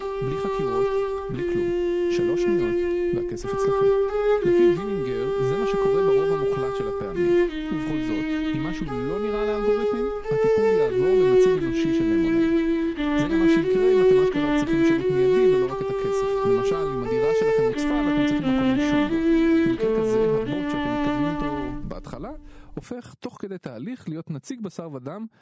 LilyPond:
\new Staff \with { instrumentName = "viola" } { \time 4/4 \tempo 4 = 88 g'2 f'2~ | f'4 g'4 gis'8 f'8 g'4~ | g'2~ g'8 f'8 dis'4~ | dis'4 gis'2 a'4 |
fis'4 e'2 d'8 e'8 | fis'4 d'8 e'8 fis'4 g'4~ | g'4 a'4 d'4 c'8 d'8 | e'4 a4 d'2 | }